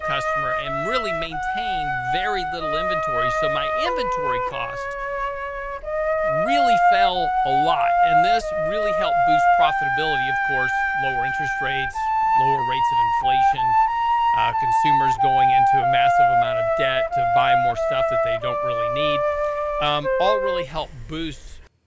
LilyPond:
\new Staff \with { instrumentName = "flute" } { \time 4/4 \tempo 4 = 93 dis''4 e''4 fis''2 | dis''2 b'4 cis''4~ | cis''4 dis''4 f''4 fis''4 | f''4 dis''4 f''4 g''4~ |
g''2~ g''8 a''4 ais''8~ | ais''8 g''8 a''8 ais''4 a''4 g''8~ | g''8 f''4 e''4 f''4 e''8~ | e''8 d''2~ d''8 c''4 | }